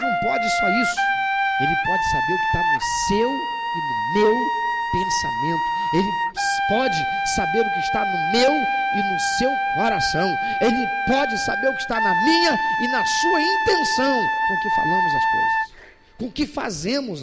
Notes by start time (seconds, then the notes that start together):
0.00 F5
0.96 G5
1.84 A5
2.80 A#5
6.35 G5
11.93 A5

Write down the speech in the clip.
não pode só isso. Ele pode saber o que está no seu e no meu pensamento. Ele pode saber o que está no meu e no seu coração. Ele pode saber o que está na minha e na sua intenção com que falamos as coisas, com que fazemos